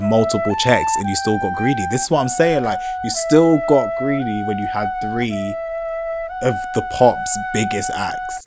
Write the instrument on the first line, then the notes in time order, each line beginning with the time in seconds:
flute
0.00 E5
0.49 A5
1.02 G5
2.10 F#5
3.14 E5
4.19 F#5
5.29 E5
6.28 F#5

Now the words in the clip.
multiple checks and you still got greedy. This is what I'm saying. Like, you still got greedy when you had three of the pop's biggest acts.